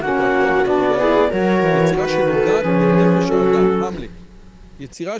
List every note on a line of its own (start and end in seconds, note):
0.00 0.65 A#3
0.00 0.65 C#4
0.00 0.98 F#4
0.00 0.66 F#5
0.65 1.31 B3
0.65 0.97 D4
0.65 1.31 D5
0.97 1.30 E4
0.97 1.30 G#4
1.30 1.62 F#3
1.30 2.60 F#4
1.30 1.95 A#4
1.30 1.96 C#5
1.62 1.95 E3
1.96 2.61 D#3
1.96 2.30 B4
1.96 3.27 B4
2.31 2.63 A4
2.60 3.28 F3
2.60 3.90 C#4
2.60 3.27 G#4
3.27 3.93 F#3
3.27 3.92 F#4
3.27 3.92 A4